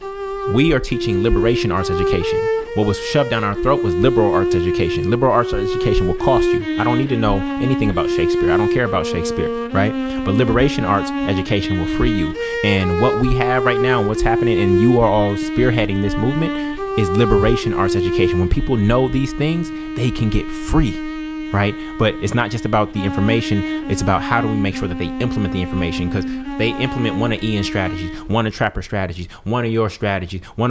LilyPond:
\new Staff \with { instrumentName = "viola" } { \time 4/4 \tempo 4 = 68 g'4 f'4 g'8 a'8 ais'4 | f'2 fis'4 f'8 dis'8 | cis'4 f'4 ais4 c'4 | cis'4 dis'4 ais'8 gis'8 g'4 |
f'4 dis'4 d'4 g'4 | f'4 dis'2.~ | dis'2 cis'8 dis'8 cis'4 | c'2 cis'4 dis'4 | }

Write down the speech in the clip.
we are teaching liberation arts education. What was shoved down our throat was liberal arts education. Liberal arts education will cost you. I don't need to know anything about Shakespeare. I don't care about Shakespeare, right? But liberation arts education will free you. And what we have right now, and what's happening, and you are all spearheading this movement is liberation arts education. When people know these things, they can get free, right? But it's not just about the information, it's about how do we make sure that they implement the information because they implement one of Ian's strategies, one of Trapper strategies, one of your strategies, one